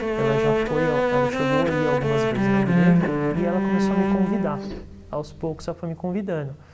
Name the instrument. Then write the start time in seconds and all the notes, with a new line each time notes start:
cello
0.00 A3
0.66 B3
1.32 C4
1.68 B3
2.01 A3
2.36 G3
2.67 F3
3.06 D3
3.35 G3